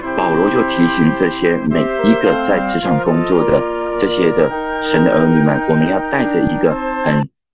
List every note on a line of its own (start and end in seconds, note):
0.00 1.67 C3
0.00 1.67 E4
0.00 1.69 G4
0.00 1.68 C5
1.69 1.96 C4
1.69 2.22 G4
1.69 2.81 C5
1.69 2.22 E5
1.96 2.24 A#3
2.22 2.48 A3
2.22 2.77 C4
2.22 3.05 F5
2.48 2.76 G3
2.79 3.36 F3
2.79 4.46 F4
2.79 3.05 A#4
3.05 3.32 A4
3.05 3.33 D#5
3.32 3.91 A#3
3.32 6.66 A#4
3.32 4.46 D5
3.91 4.47 A#2
4.47 5.57 D#3
4.47 7.23 D#4
4.47 6.70 G5
5.57 6.12 D#4
6.15 6.68 D4
6.68 7.23 C4
6.68 7.23 C5
6.68 7.23 A5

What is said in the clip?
保罗就提醒这些每一个在职场工作的这些的神的儿女们，我们要带着一个很